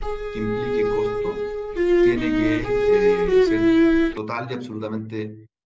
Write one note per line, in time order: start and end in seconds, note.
0.01 1.76 G#4
1.76 2.17 F4
2.17 2.61 D#4
2.64 3.27 G#4
3.27 3.46 F#4
3.46 4.12 E4